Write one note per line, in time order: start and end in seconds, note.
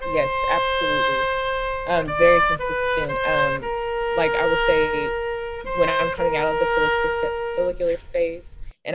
0.00 2.05 C5
2.06 2.58 D5
2.59 3.07 B4
3.07 3.59 C5
3.61 5.65 A#4
5.65 6.16 C5
6.17 7.71 A#4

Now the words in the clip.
Yes absolutely. Um very consistent. Um like i will say when I'm coming out of the follicular, follicular phase and